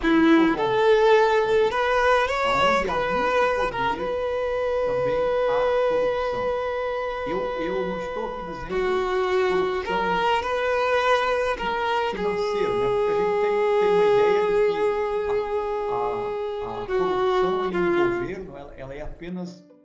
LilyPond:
\new Staff \with { instrumentName = "violin" } { \time 4/4 \tempo 4 = 105 e'4 a'2 b'4 | cis''4 b'4. ais'8 b'4~ | b'1~ | b'2.~ b'16 fis'8.~ |
fis'4~ fis'16 ais'4 b'4.~ b'16~ | b'16 ais'4 gis'2~ gis'8.~ | gis'1~ | gis'4. fis'4. f'4 | }